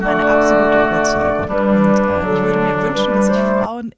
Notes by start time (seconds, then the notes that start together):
0.00 D3 A3 F#4 D5
1.47 G3 D4 B4
2.21 D3 F#3 A4
2.93 G3 B4
3.00 G3
3.29 A3 C5